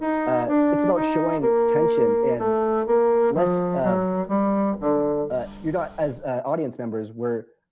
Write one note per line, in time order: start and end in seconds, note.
0.00 0.47 D#4
0.47 0.94 D4
0.94 1.41 D#4
1.41 2.37 A#3
2.38 2.86 A3
2.86 3.34 A#3
3.34 3.82 F3
3.83 4.28 F#3
4.28 4.76 G3
4.80 5.28 D3